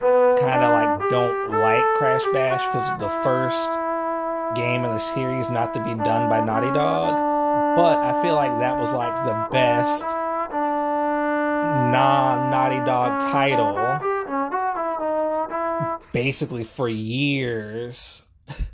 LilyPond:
\new Staff \with { instrumentName = "trombone" } { \time 4/4 \tempo 4 = 120 b4 d'4 g'4 a'4~ | a'8 g'8 fis'4 e'2~ | e'1 | d'4 cis'4 d'2~ |
d'2 e'4 d'4 | e'4 d'2.~ | d'2 cis'4 d'8 fis'8 | g'8 cis'8 fis'8 e'8 dis'4 e'4 | }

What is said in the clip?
kind of like don't like Crash Bash because the first game in the series not to be done by Naughty Dog, but I feel like that was like the best non Naughty Dog title basically for years